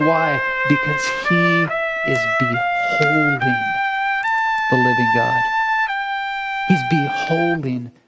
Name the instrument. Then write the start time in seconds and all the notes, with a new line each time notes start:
trumpet
0.00 C5
1.24 D5
1.69 E5
2.53 F5
3.40 G5
4.23 A5
5.88 G5